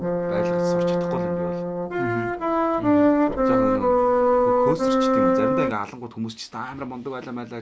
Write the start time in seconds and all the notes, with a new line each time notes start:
0.00 F3
1.89 F4
2.39 E4
2.82 D4
3.35 C4
3.79 B3
4.77 C4